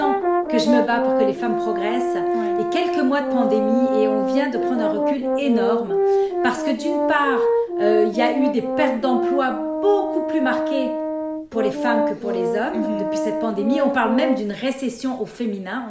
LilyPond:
\new Staff \with { instrumentName = "horn" } { \time 4/4 \tempo 4 = 133 g'8 f'8 dis'8 d'8 c'4 f'4~ | f'2. c'4~ | c'2 f'8 dis'8 d'8 c'8 | ais4 g'4 f'8 dis'8 d'4 |
ais'4 f'4 dis'8 d'8 c'4 | f'4 dis'2.~ | dis'4. c'8 d'4 ais4 | dis'2 cis'4 c'4 | }